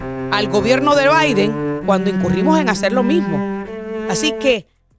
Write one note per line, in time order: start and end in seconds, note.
0.00 0.90 C3
0.94 1.82 D3
1.82 2.73 F#3
2.75 3.66 G3
3.66 4.53 A3